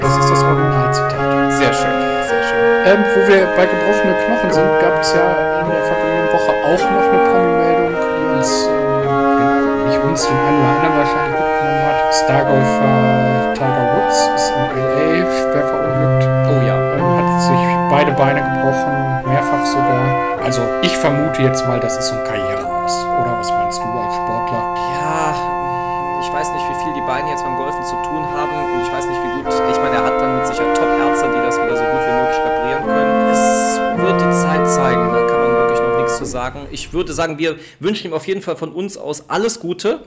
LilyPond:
<<
  \new Staff \with { instrumentName = "flute" } { \time 4/4 \tempo 4 = 53 cis''8 dis''8 f''4 g''4 gis''4 | g''4 gis''4 g''8 f''8 dis''4 | f''8 dis''8 gis''4 g''4 f''4 | g''4 e''2 a''4 |
g''4 f''4 e''2 | f''4 a''2.~ | a''2 f''2 | g''4 f''4 dis''4 d''4 | }
  \new Staff \with { instrumentName = "clarinet" } { \time 4/4 gis'4 cis''2 c''4 | ais'4 c''4 ais'4. gis'8~ | gis'4 ais'2 c''4 | d''4 c''2.~ |
c''4. b'8 c''2~ | c''1~ | c''2 a'4 ais'4~ | ais'4 c''4 ais'8 a'8 ais'4 | }
  \new Staff \with { instrumentName = "trombone" } { \time 4/4 f'8 fis'8 gis'4 ais'4 dis'4~ | dis'2 cis'4 dis'4 | cis'8 dis'8 f'4 dis'2 | d'4 g'2 f'4 |
e'4 f'4 g'2 | f'1~ | f'2 c'4 f'4 | dis'4 c'4 f'2 | }
  \new Staff \with { instrumentName = "double bass" } { \time 4/4 cis4 cis'8 c'8 ais4 gis4 | dis4 gis4 ais4 c'4 | cis'4 d'4 dis'4 a4 | b4 c'4 c4 f4 |
c'4 d'4 c'2 | f1~ | f4 f'4 dis'4 d'4 | dis'4 a4 f4 ais4 | }
>>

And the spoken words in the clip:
Das ist das Originalzitat. Sehr schön, sehr schön. Ähm, wo wir bei gebrochenen Knochen sind, gab es ja in der vergangenen Woche auch noch eine Promi-Meldung, die uns, ähm, den, nicht uns, den einen oder anderen wahrscheinlich mitgenommen hat. Stargolfer Tiger Woods ist in L.A. schwer verunglückt. Oh ja. Ähm, hat sich beide Beine gebrochen, mehrfach sogar. Also ich vermute jetzt mal, das ist so ein Karriereaus. Oder was meinst du als Sportler? Ja, ich weiß nicht, wie viel die Beine jetzt beim Golfen zu tun haben und ich weiß nicht, wie gut, ich meine, er hat dann mit Sicherheit Top-Ärzte, die das wieder so gut wie möglich reparieren können. Es wird die Zeit zeigen, da kann man wirklich noch nichts zu sagen. Ich würde sagen, wir wünschen ihm auf jeden Fall von uns aus alles Gute.